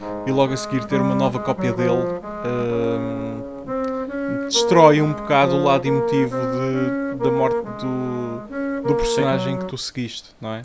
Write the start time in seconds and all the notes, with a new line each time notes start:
0.00 G#2
0.44 G#3
0.89 G3
1.32 G#3
1.57 F#3
1.76 F3
2.21 G#3
2.68 C#3
3.66 C4
4.07 C#4
4.53 A#3
4.94 G#3
5.40 F3
5.84 A#3
6.30 C4
6.72 C#4
7.19 A#3
7.63 G#3
8.49 C#4
8.83 A#3
9.30 F#3